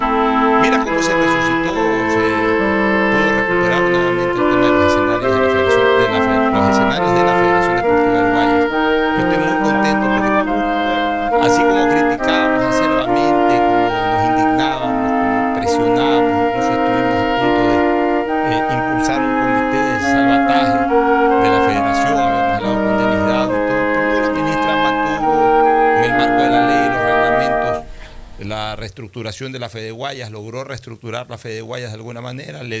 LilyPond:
<<
  \new Staff \with { instrumentName = "flute" } { \time 4/4 \tempo 4 = 69 a'4 b'4 c''2~ | c''4 d''4 e''2 | f''2 g''2 | f''2 dis''4 f''4 |
g''4 f''2.~ | f''4 g''4 gis''4 f''4 | fis''4 f''4 dis''4 c''4 | gis''4 g''4 f''4 dis''4 | }
  \new Staff \with { instrumentName = "oboe" } { \time 4/4 e'4 gis'4 a'2~ | a'4 b'4 c''4. ais'8 | a'4 ais'2~ ais'8 c''16 d''16 | c''4 ais'8 gis'8 g'8 c''8 ais'4~ |
ais'4 a'4 ais'2~ | ais'2 gis'2 | ais'8 c''8 cis''8 c''8 ais'4 gis'4 | c''4 ais'8 gis'4 g'4. | }
  \new Staff \with { instrumentName = "clarinet" } { \time 4/4 c'4 e'2. | f'2 g'4 c'4 | f'4 d'4 dis'2~ | dis'4 d'4 dis'4 f'4 |
dis'4 c'4 d'4 dis'4 | f'4 dis'2 cis'4~ | cis'2 dis'2~ | dis'2 d'4 ais4 | }
  \new Staff \with { instrumentName = "bassoon" } { \time 4/4 a4 e4 a4 g4 | f4 d'4 c'8 ais8 a8 g8 | f4 ais4 dis8 f8 g4 | gis4 ais4 c'4 d'4 |
dis'2 ais4 c'4 | d'4 dis'4 c'4 cis'8 c'8 | ais4 gis4 g4 gis4~ | gis4 ais4 ais,4 dis4 | }
>>